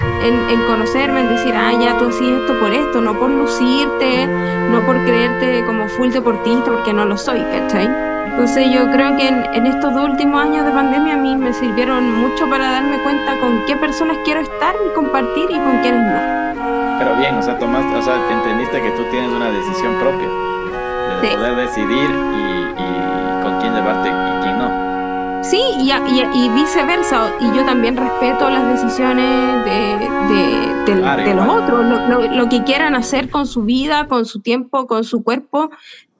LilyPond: <<
  \new Staff \with { instrumentName = "flute" } { \time 4/4 \tempo 4 = 58 cis''4 f''4 dis''4 cis''4 | c''2 cis''4 dis''4 | f''2 g''4 gis''4~ | gis''2 dis''4 f''4 |
fis''4 gis''4 ais''2 | gis''2 fis''2~ | fis''4 gis''2 fis''4 | gis''2 fis''2 | }
  \new Staff \with { instrumentName = "oboe" } { \time 4/4 ais'4 c''8 ais'8 c''4 ais'4 | a'2 ais'4 gis'4~ | gis'2 ais'4 c''4~ | c''2~ c''8 ais'8 gis'4 |
ais'4 cis''4. b'8 cis''8 ais'8 | dis''4 cis''8 gis'8 ais'2~ | ais'4 cis''4. c''8 ais'4 | dis''4 cis''8 b'8 ais'2 | }
  \new Staff \with { instrumentName = "clarinet" } { \time 4/4 f'1~ | f'2. dis'4 | cis'2. dis'4~ | dis'2 gis'8 fis'8 f'8 dis'8 |
cis'4 f'4 fis'2~ | fis'4 f'4 cis'2~ | cis'4 f'8 fis'8 gis'8 f'8 fis'4~ | fis'4 f'4 cis'2 | }
  \new Staff \with { instrumentName = "double bass" } { \time 4/4 ais4 a2 ais4 | f2 ais4 c'4 | cis'2 ais4 gis4~ | gis2. cis'8 c'8 |
ais4 cis'8 b8 ais8 gis8 fis4 | b4 cis'4 fis2~ | fis4 cis'8 dis'8 f'8 cis'8 dis'8 cis'8 | b4 cis'4 fis2 | }
>>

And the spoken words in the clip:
en, conocerme, en decir, ah, ya tú hacías esto por esto, no por lucirte, no por creerte como full deportista, porque no lo soy, ¿cachai? Entonces yo creo que en, en, estos dos últimos años de pandemia a mí me sirvieron mucho para darme cuenta con qué personas quiero estar y compartir y con quiénes no. Pero bien, o sea, tomaste, o sea, entendiste que tú tienes una decisión propia de poder decidir y, y con quién llevarte y quién no. Sí, y, y, viceversa. Y yo también respeto las decisiones de, de, los otros, lo, que quieran hacer con su vida, con su tiempo, con su cuerpo.